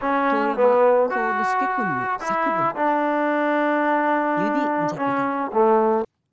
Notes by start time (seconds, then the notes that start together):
0.01 C#4
0.56 B3
1.10 F#4
2.20 E4
2.75 D4
4.96 C#4
5.52 A3